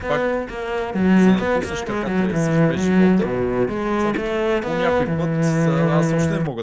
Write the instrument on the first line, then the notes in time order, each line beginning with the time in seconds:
cello
0.01 B3
0.49 A#3
0.94 F#3
1.38 B3
1.63 A#3
1.87 G#3
2.06 F#3
2.32 E3
2.75 F#3
3.24 B2
3.68 G#3
4.16 A3
4.63 B3
5.06 E3